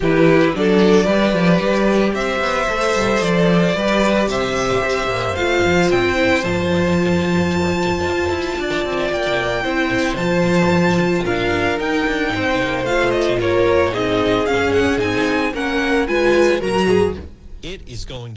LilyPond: <<
  \new Staff \with { instrumentName = "violin" } { \time 4/4 \tempo 4 = 112 b'4 d''2. | e''2 d''2 | e''2 f''4 g''4 | a''1~ |
a''4 g''2 a''4~ | a''4 f''4 g''2 | f''8 dis''8 cis''4 dis''4 f''8 fis''8 | gis''4 fis''4 gis''4 ais''4 | }
  \new Staff \with { instrumentName = "violin" } { \time 4/4 g'4 a'4 b'2 | c''2. b'4 | c''1~ | c''1 |
d''2 c''2~ | c''4 ais'2 c''4~ | c''4 ais'4 gis'2~ | gis'4 ais'4 b'4 ais'8 gis'8 | }
  \new Staff \with { instrumentName = "viola" } { \time 4/4 e'4 d'4 g'2~ | g'4 a'2 g'4~ | g'2 f'4. e'8 | f'1~ |
f'2 e'4 f'4~ | f'2 dis'2 | f'2 dis'4 cis'4 | dis'4 cis'4 f'4 fis'4 | }
  \new Staff \with { instrumentName = "cello" } { \time 4/4 e4 fis4 g8 f8 g4 | c'8 b8 a8 g8 f4 g4 | c4 c'8 ais8 a8 f8 c'4 | f2. f'8 e'8 |
d'8 c'8 ais4 c'4 f4~ | f4 d'4 dis'8 d'8 c'8 ais8 | a4 ais4 c'4 cis'4 | c'4 ais4 gis4 fis4 | }
>>